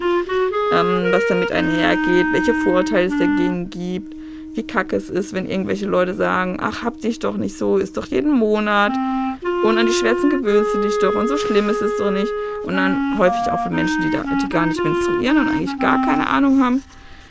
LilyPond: \new Staff \with { instrumentName = "clarinet" } { \time 4/4 \tempo 4 = 118 f'8 fis'8 gis'4 ais'4 dis'4~ | dis'2 d'4 dis'4~ | dis'1~ | dis'1~ |
dis'4. c'4 f'4.~ | f'8 gis'2.~ gis'8~ | gis'4 cis'4 ais4 dis'4 | cis'8 dis'8 f'4 dis'8. cis'16 c'4 | }